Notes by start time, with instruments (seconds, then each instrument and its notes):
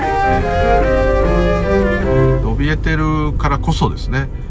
0.00 double bass D#4, cello G4, horn A#4, flute G5
0.21 double bass C4, horn D#5
0.40 double bass G#3, cello G#4, horn C5, flute F5
0.60 double bass A#3
0.80 double bass C4, cello G4, flute D#5
1.05 flute D5
1.23 double bass F3, cello G#4
1.61 double bass G3, cello G4, horn B4
1.82 cello F4
2.02 double bass C3, cello E4, horn G4, flute C5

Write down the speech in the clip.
えー、怯えてるからこそですね